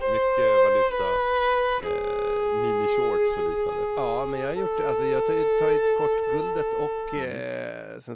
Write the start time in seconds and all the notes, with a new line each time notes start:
0.00 C5
0.91 B4
1.83 G#4
4.54 A4